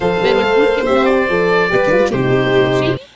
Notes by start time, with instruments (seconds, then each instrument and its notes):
0.00 tuba F3, horn A4, violin C5, oboe F5
0.20 tuba G3
0.42 tuba A3
0.63 tuba A#3
0.85 tuba C4, horn G4, oboe E5
1.05 oboe D5
1.29 tuba F3, horn A4
1.69 tuba G3, horn G4, violin B4
1.91 horn F4
2.11 tuba C3, horn D#4, violin G4, oboe C5